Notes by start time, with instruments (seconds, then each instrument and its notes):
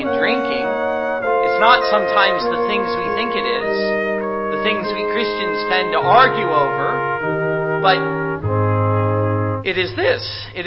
0.00 tuba A#3, trombone C#4, horn C#5, trumpet F#5
0.61 trombone D#4
1.21 tuba A3, trombone F4, horn C5, trumpet F5
1.80 trumpet D#5
2.39 tuba A#3, horn A#4
2.46 trumpet C#5
3.04 tuba G#3
3.60 tuba G3, trombone D#4, trumpet D#5
4.21 trumpet C#5
4.83 tuba G#3, horn G#4, trumpet C5
6.00 tuba C#3, trombone F4, trumpet A#4
7.20 tuba D#3, trombone D#4, horn G4
7.83 trombone C#4
8.41 tuba G#2, trombone C4, horn D#4, trumpet G#4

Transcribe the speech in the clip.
and drinking. It's not sometimes the things we think it is, the things we Christians tend to argue over, but it is this. It